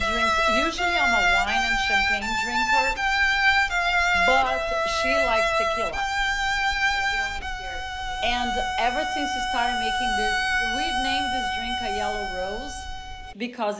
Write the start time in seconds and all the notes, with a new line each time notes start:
0.00 E5
0.77 F5
1.46 G5
2.21 A5
2.96 G5
3.69 F5
4.46 E5
5.92 G5
7.41 F#5